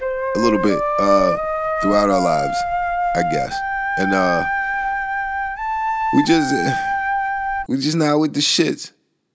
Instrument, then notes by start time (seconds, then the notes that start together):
flute
0.00 C5
0.68 D5
1.35 D#5
2.08 F5
3.48 G5
5.56 A5
6.26 G5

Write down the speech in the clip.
a little bit uh, throughout our lives, I guess, and uh, we just we just not with the shits,